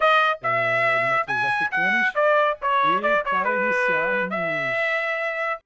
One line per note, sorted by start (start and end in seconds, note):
0.00 0.39 D#5
0.43 1.27 E5
1.27 1.70 G#5
1.71 2.14 F#5
2.14 2.58 D5
2.61 3.02 C#5
3.02 3.24 D5
3.25 3.44 C#5
3.44 4.30 B4
4.30 5.60 E5